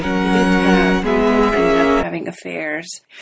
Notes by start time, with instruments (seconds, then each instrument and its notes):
0.00 cello F#3, viola C#4, violin A#4 F#5
1.02 cello G#3, viola B3, violin G#4 E5
1.54 cello A#3, viola C#4